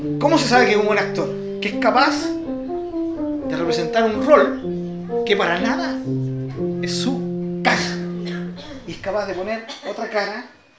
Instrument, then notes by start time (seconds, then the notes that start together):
tuba
0.00 D3
0.51 G3
1.71 C4
1.95 D4
2.20 E4
2.46 C4
2.68 F4
2.91 E4
3.16 D4
3.41 C4
3.64 A#3
4.13 C4
4.62 F3
5.09 A#3
5.58 C4
6.04 C3
6.57 F3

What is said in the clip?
¿cómo se sabe que es un buen actor? Que es capaz de representar un rol que para nada es su casa. Y es capaz de poner otra cara,